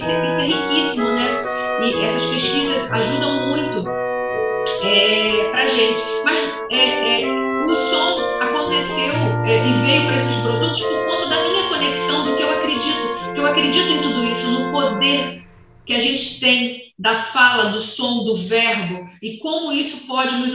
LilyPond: <<
  \new Staff \with { instrumentName = "trumpet" } { \time 4/4 \tempo 4 = 125 gis''4 fis''4 e''4 dis''4 | cis''2 b'2 | dis''2 e''4 cis''4~ | cis''2 d''4 e''4 |
f''4 d''4 c''4 ais'4~ | ais'2~ ais'8 dis''4 cis''8~ | cis''8 c''4 dis''4 cis''4 c''8~ | c''1 | }
  \new Staff \with { instrumentName = "horn" } { \time 4/4 b'4 ais'4 b'8 cis''8 dis''8 b'8~ | b'4 ais'4 fis'2 | b'2. a'4~ | a'2 g'2 |
c''4. ais'4 a'8 f'4~ | f'2~ f'8 c''4 ais'8~ | ais'8 a'4 c''4 ais'4 a'8~ | a'1 | }
  \new Staff \with { instrumentName = "trombone" } { \time 4/4 dis'4 cis'4 gis'4 fis'4 | gis'4 fis'8 e'8 dis'2 | fis'2 e'2~ | e'2 d'4 c'4~ |
c'4 f'4. dis'8 d'4~ | d'2~ d'8 f'4.~ | f'1~ | f'1 | }
  \new Staff \with { instrumentName = "tuba" } { \time 4/4 e4 fis4 gis8 ais8 b4 | e4 fis4 b,2 | b4 a4 gis4 a4~ | a2 b4 c'4 |
a4 ais4 f4 ais,4~ | ais,2~ ais,8 a4 ais8~ | ais8 f4 a4 ais4 f8~ | f1 | }
>>